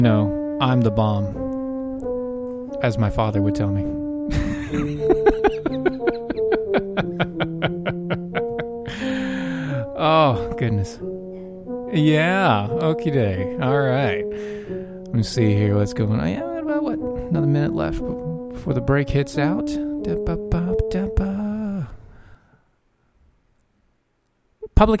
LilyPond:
\new Staff \with { instrumentName = "tuba" } { \time 4/4 \tempo 4 = 90 d'4 cis'4 c'4 b4 | cis'4 d'2 d8 a8~ | a8 c'8 ais8 a8 g8 f8 e8 f8~ | f8 ais4 c'4 cis'4 ais8~ |
ais8 fis4 b4. ais4 | b8 a8 gis4 fis4 b4~ | b8 cis'8 dis'8 b8 e'4 b4 | cis'4 d'4 gis4 a4 | }